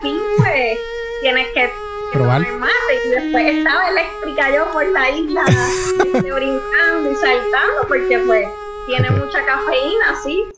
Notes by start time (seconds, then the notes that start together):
0.01 G#4
0.53 A#4
1.58 G#4
2.63 A#4
3.16 D#4
3.68 G#4
5.28 F#4
6.31 G#4
7.89 F#4
8.43 G#4